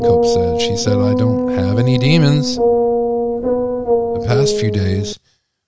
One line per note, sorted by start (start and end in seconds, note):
0.00 0.84 A#3
0.84 2.56 B3
2.56 3.42 A#3
3.42 3.85 B3
3.85 4.27 A#3
4.27 5.13 G#3